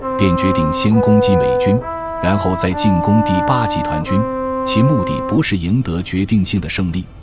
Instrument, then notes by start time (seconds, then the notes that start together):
trombone
0.00 C4
0.92 B3
1.81 E4
2.71 D4
4.04 C4